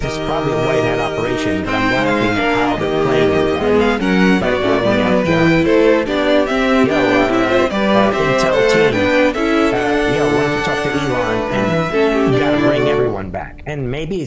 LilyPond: <<
  \new Staff \with { instrumentName = "violin" } { \time 4/4 \tempo 4 = 146 dis''1 | g''4 f''4. dis''4.~ | dis''4~ dis''16 f''8 fis''4 d''4~ d''16~ | d''8. g''4 c''4 d''4 e''16~ |
e''8. g''4 e''4 d''4 e''16~ | e''8. fis''4 g''4 e''4 fis''16~ | fis''1 | e''2 d''2 | }
  \new Staff \with { instrumentName = "violin" } { \time 4/4 ais'1 | c''4.~ c''16 ais'4 g'4~ g'16~ | g'8. gis'4 ais'4 fis'4 b'16~ | b'4.~ b'16 a'4 g'4~ g'16~ |
g'2~ g'16 c''8 b'4 c''16~ | c''4.~ c''16 b'4 a'4~ a'16~ | a'2. b'4~ | b'4 a'8 g'4 e'8 fis'4 | }
  \new Staff \with { instrumentName = "viola" } { \time 4/4 g'1 | dis'4.~ dis'16 d'4 ais4~ ais16~ | ais8. b4 cis'4 b8 cis'8 b16~ | b8. e'2 d'4 c'16~ |
c'8. d'4 e'8 f'8 g'4~ g'16~ | g'8. a'4 d'4 e'4 d'16~ | d'1~ | d'4 cis'4 d'4 a4 | }
  \new Staff \with { instrumentName = "cello" } { \time 4/4 dis2. dis'4 | c'8. gis4 ais4 dis4~ dis16~ | dis8. gis4 fis4 b8 a8 g16~ | g16 fis8 e4 a4 b4 c'16~ |
c'8. b4 c'4 g4 c'16~ | c'8. a4 b4 cis'4 d'16~ | d'8. d4 d'8. cis'8 b8 a8 | g8 e8 a4 d2 | }
>>